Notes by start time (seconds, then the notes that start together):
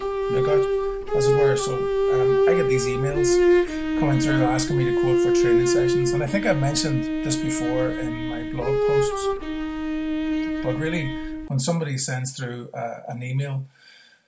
0.00 G4
1.07 G#4
1.58 G4
3.14 F4
3.67 D#4
4.68 F4
6.28 D#4
8.62 G#4
9.11 G4
9.41 D#4